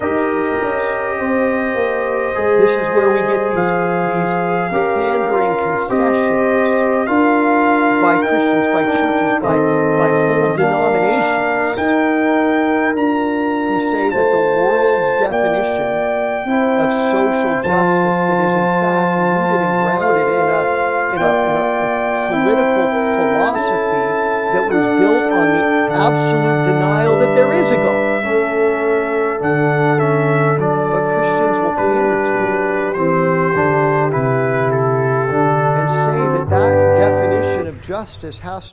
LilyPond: <<
  \new Staff \with { instrumentName = "trumpet" } { \time 4/4 \tempo 4 = 51 dis''2. f''4~ | f''4 dis''4 f''4 g''4 | dis''4 f''4 g''4 ais''4 | a''4 g''2 a''4~ |
a''4 f''4 g''2 | a''4 fis''8 g''8 fis''4 e''4~ | e''4 fis''8 e''8 d''4 b'4 | c''4 b'8 a'4. g'4 | }
  \new Staff \with { instrumentName = "horn" } { \time 4/4 ais'4 c''2. | ais'4 c''4 ais'2 | a'4 ais'2. | c''4 d''4 c''2~ |
c''2 d''4 c''8 ais'8 | a'2. b'4 | a'2. g'4~ | g'2~ g'8 fis'8 d'4 | }
  \new Staff \with { instrumentName = "trombone" } { \time 4/4 g'2 gis'2 | g'8 f'8 g'4 f'4 dis'8 d'8 | c'4 d'4 dis'4 f'4~ | f'2 e'4 f'4~ |
f'2. e'4~ | e'4 d'2. | cis'4 d'8 cis'8 d'2 | c'8 d'8 e'4 d'8. c'16 b4 | }
  \new Staff \with { instrumentName = "tuba" } { \time 4/4 dis'8 cis'8 c'8 ais8 gis8 g8 f4 | cis'4 c'4 d'4 dis'4 | dis4 ais4 dis'4 d'4 | a4 ais4 c'4 f4~ |
f4 a4 ais4 c'4 | cis'4 d'4 d4 g4 | a4 d4 fis4 g8 fis8 | e8 d8 c4 d4 g,4 | }
>>